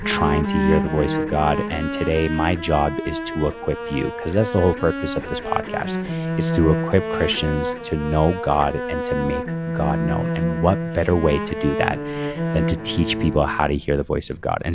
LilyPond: \new Staff \with { instrumentName = "cello" } { \time 4/4 \tempo 4 = 141 gis4 g4 dis4 gis4 | cis'4 dis'4 e'2~ | e'16 ais2 b4 cis'8.~ | cis'16 b8 a8 gis8 fis8 e4.~ e16~ |
e16 a4 b4 ais4.~ ais16~ | ais16 b2 e4.~ e16~ | e2 gis4 a4 | d4 e4 a,2 | }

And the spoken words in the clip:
trying to hear the voice of God. And today, my job is to equip you because that's the whole purpose of this podcast is to equip Christians to know God and to make God known. And what better way to do that than to teach people how to hear the voice of God? And